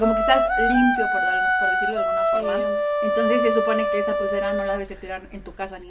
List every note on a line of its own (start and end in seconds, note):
0.00 0.48 E5
0.48 0.72 F#5
0.72 0.95 G5
0.95 1.92 F#5
1.93 2.41 E5
2.41 4.83 D5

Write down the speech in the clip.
como que estás limpio, por, algo, por decirlo de alguna Sí. forma. Entonces se supone que esa pulsera no la debes de tirar en tu casa ni